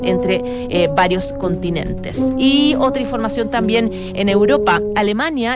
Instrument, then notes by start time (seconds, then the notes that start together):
tuba
0.00 B3
0.72 C#4
1.42 F#3
2.16 C4
2.85 C#4
3.56 F#3
4.28 G#3